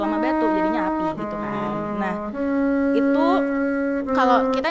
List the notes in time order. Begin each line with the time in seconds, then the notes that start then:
0.00 D#4
1.16 G#3
2.31 C#4
4.05 C4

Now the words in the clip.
sama batu jadinya api gitu kan. Nah, itu kalau kita